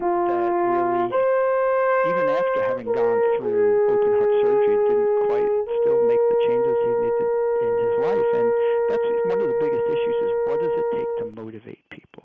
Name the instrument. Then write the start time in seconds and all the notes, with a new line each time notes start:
horn
0.00 F4
1.10 C5
2.86 A#4
3.42 G#4
5.67 A#4